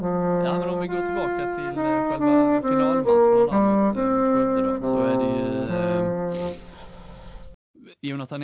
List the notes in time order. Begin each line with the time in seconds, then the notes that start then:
0.00 F3
0.87 F4
1.75 D#4
2.19 D4
2.62 C4
3.04 A#3
3.50 G3
3.93 C4
4.79 C3
5.68 F3